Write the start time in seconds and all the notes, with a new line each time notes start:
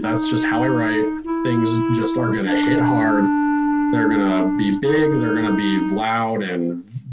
0.00 D#4
1.24 E4
2.42 D4
4.82 D#4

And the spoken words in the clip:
That's just how I write things just are going to hit hard. They're going to be big. They're going to be loud and